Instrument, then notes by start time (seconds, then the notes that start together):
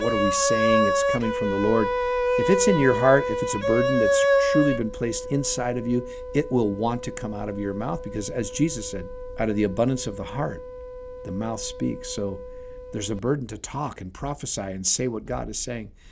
violin
0.00 C#5
1.21 B4
3.61 C#5
4.79 B4